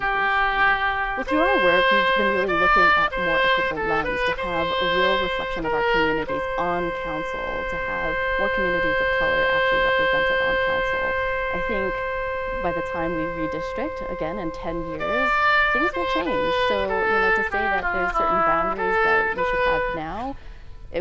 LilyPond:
\new Staff \with { instrumentName = "oboe" } { \time 4/4 \tempo 4 = 96 g'2 c''2 | d''4 c''4 a'8 b'8 c''4~ | c''4 ais'4 c''2~ | c''1~ |
c''1~ | c''1 | d''4. c''8 b'4 a'4 | g'8 f'8 e'4 a'4 b'4 | }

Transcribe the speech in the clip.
this, do you think? Well, through our work, we've been really looking at more equitable lens to have a real reflection of our communities on council, to mm-hmm. have more communities of color actually represented on council. I think by the time we redistrict again in 10 years, things will change. So, you know, to say that there's certain boundaries that we should have now, it